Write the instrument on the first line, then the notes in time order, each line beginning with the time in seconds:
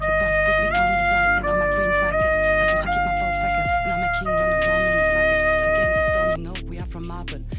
trumpet
0.00 D#5
0.70 F5
1.42 D5
2.11 D#5
2.86 F5
4.24 D#5